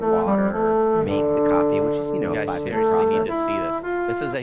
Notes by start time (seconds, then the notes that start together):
0.00 A3
0.25 G3
0.52 A3
1.06 D3
2.71 A3
3.27 E4
3.82 F4